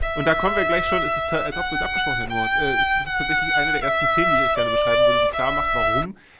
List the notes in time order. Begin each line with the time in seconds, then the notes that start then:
0.02 E5
1.51 F#5
2.29 G5
3.06 F#5
3.81 E5
4.55 D5
5.33 E5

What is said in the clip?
Und da kommen wir gleich schon, es ist, als ob wir es abgesprochen hätten, Moritz. Äh, das ist tatsächlich eine der ersten Szenen, die ich euch gerne beschreiben würde, die klar macht, warum